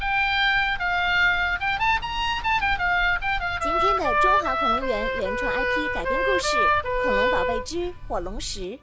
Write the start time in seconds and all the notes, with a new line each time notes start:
0.00 G5
0.79 F5
1.60 G5
1.79 A5
2.02 A#5
2.43 A5
2.60 G5
2.78 F5
3.21 G5
3.40 F5
3.60 E5
4.03 D5
4.43 E5
4.81 C5
5.24 B4
6.04 C5
6.42 D5
6.84 B4